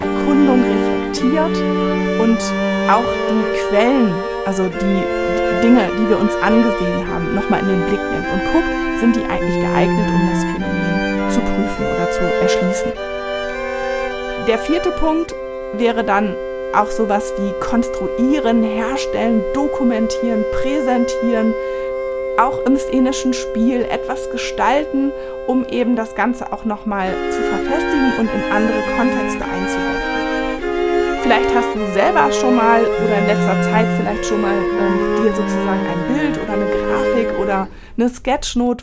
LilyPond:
<<
  \new Staff \with { instrumentName = "violin" } { \time 4/4 \tempo 4 = 51 g'4 d''2. | f''4 d''4 g''2 | a''4 g''8 f''4. g''4~ | g''4 e''2.~ |
e''1~ | e''2. f''8 g''8 | gis''4 g''4 f''4 dis''4 | f''4 cis''2 c''4 | }
  \new Staff \with { instrumentName = "violin" } { \time 4/4 d'4 a'4 ais'2 | c''4 ais'4 g'4 c''4~ | c''4 b'4 c''4 d''8 c''8 | d''4 c''2.~ |
c''1~ | c''2. gis'8 ais'8 | c''4 ais'4 gis'8 ais'8 c''4~ | c''4. ais'16 gis'16 ais'4 gis'4 | }
  \new Staff \with { instrumentName = "viola" } { \time 4/4 ais4 d'4 g'2 | f'2~ f'8 d'8 e'4 | f'8 e'8 d'4 a'4 g'4~ | g'1~ |
g'1~ | g'2. f'4 | dis'8 c'8 cis'8 dis'8 f'8 g'8 gis'4~ | gis'4 f'4 dis'2 | }
  \new Staff \with { instrumentName = "cello" } { \time 4/4 g4 fis4 g8 a8 ais4 | a4 ais4 b4 c'4 | f4 g4 a4 b4~ | b4 c'2.~ |
c'1~ | c'2. cis'4 | c'8 gis8 ais8 c'8 cis'4 gis4 | f4 ais8 gis8 g8 dis8 gis4 | }
>>